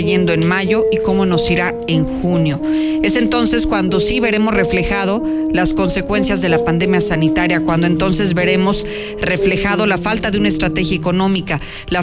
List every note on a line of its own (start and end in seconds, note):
0.00 0.65 G#3
0.65 1.29 A3
1.29 1.91 A#3
1.91 2.24 C4
2.29 2.59 C#4
2.59 3.87 D#4
3.87 4.51 G#3
4.52 5.16 A#3
5.16 5.80 D#4
5.80 6.12 C#4
6.13 6.45 C4
6.47 6.79 A#3
6.79 7.11 G#3
7.11 7.73 D#4
7.73 8.38 D#3
8.38 9.35 G#3
9.36 9.68 G3
9.68 10.33 F3
10.35 10.99 D#3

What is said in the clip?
yendo en mayo y cómo nos irá en junio. Es entonces cuando sí veremos reflejado las consecuencias de la pandemia sanitaria, cuando entonces veremos reflejado la falta de una estrategia económica, la